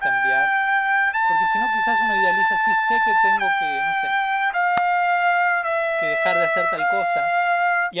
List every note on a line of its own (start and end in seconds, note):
0.00 1.13 G5
1.13 3.39 A5
3.39 4.52 G5
4.53 5.63 F5
5.63 6.77 E5
6.78 7.91 F5